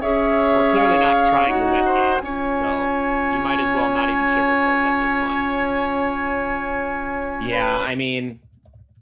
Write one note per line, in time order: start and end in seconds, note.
0.00 1.46 C#4
0.00 1.48 G#4
0.00 1.83 C#5
0.00 0.74 E5
0.74 1.47 F5
1.46 2.19 D#4
1.46 2.20 F#4
1.46 2.18 F#5
1.85 2.21 C5
2.18 7.86 C#4
2.18 7.86 F4
2.18 7.50 C#5
2.18 7.85 G#5
7.50 7.86 B4